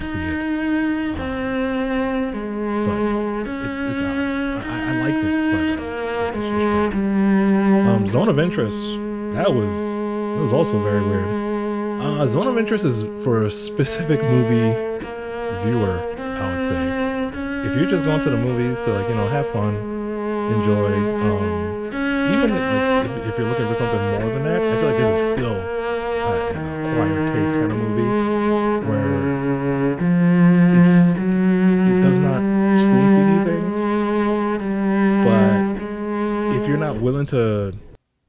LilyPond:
\new Staff \with { instrumentName = "cello" } { \time 4/4 \tempo 4 = 52 dis'4 c'4 gis4 cis'4 | dis'4 ais8 gis8 g4 gis4~ | gis1 | a4 ais4 c'4 cis'4 |
ais4 gis2 cis'8 c'8 | ais4 a4 ais4 dis4 | gis4 cis4 f4 fis4 | g4 gis4 g4 gis4 | }